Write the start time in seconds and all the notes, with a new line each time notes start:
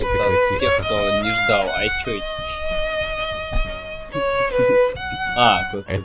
0.02 B4
0.59 C#5
0.82 D#5
1.22 F5
1.66 F#5
2.04 D#5
4.12 C#5
4.51 B4
4.96 F#5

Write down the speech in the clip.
вот Прекрати. от тех, Ха-ха. кто не ждал? А чё? А, господи.